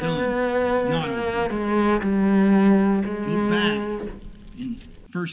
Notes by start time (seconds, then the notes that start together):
0.00 B3
1.00 A#3
1.50 G#3
2.01 G3
3.05 G#3